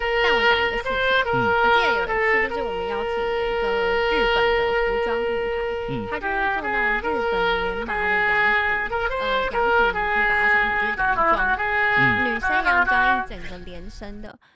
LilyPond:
\new Staff \with { instrumentName = "oboe" } { \time 4/4 \tempo 4 = 145 ais'2 c''4 ais'4~ | ais'4 a'4 ais'2~ | ais'1~ | ais'2. g'4 |
gis'4 ais'2 gis'4~ | gis'4. ais'8 c''4 ais'4 | gis'2~ gis'8 fis'8 e'8 fis'8 | gis'2 fis'8 f'8 fis'4 | }